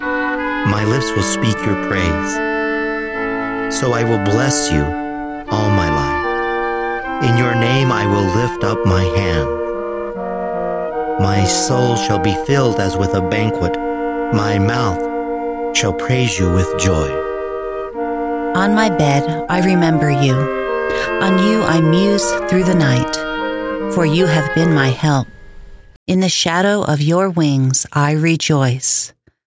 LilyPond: <<
  \new Staff \with { instrumentName = "flute" } { \time 4/4 \tempo 4 = 77 b'4 cis''4 d''4 e''4~ | e''4 fis''2 a''4 | g''2 a''4 d''4~ | d''4 dis''4 fis''4 g''4 |
f''1~ | f''4 dis''2 f''4~ | f''4 g''8 f''8 dis''2 | d''4 dis''4 c''8 ais'8 c''8 cis''8 | }
  \new Staff \with { instrumentName = "oboe" } { \time 4/4 fis'8 gis'8 a'2.~ | a'2. d''4~ | d''4 c''2 ais'4~ | ais'1~ |
ais'1~ | ais'1~ | ais'2 c''2~ | c''8 ais'16 gis'16 ais'2 gis'4 | }
  \new Staff \with { instrumentName = "clarinet" } { \time 4/4 d'4 e'4 d'2 | cis'4 d'2 f'4~ | f'4 e'4 f'2~ | f'4 ais4 dis'2 |
d'1~ | d'4 g'2 d'4~ | d'4 dis'8 f'8 g'4 f'4~ | f'4 dis'2 gis'8 g'8 | }
  \new Staff \with { instrumentName = "bassoon" } { \time 4/4 b4 a8 g8 fis8 g8 a4 | a,4 d2 d'4 | ais4 c'4 f4 ais4~ | ais8 gis8 fis8 f8 dis8 f8 g8 dis8 |
ais1~ | ais4 dis2 ais4~ | ais4 dis'8 d'8 c'8 ais8 a8 f8 | ais8 gis8 g8 dis8 gis8 g8 f8 dis8 | }
>>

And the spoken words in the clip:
My lips will speak your praise. So I will bless you all my life. In your name I will lift up my hands. My soul shall be filled as with a banquet. My mouth shall praise you with joy. On my bed, I remember you. On you, I muse through the night. For you have been my help. In the shadow of your wings, I rejoice.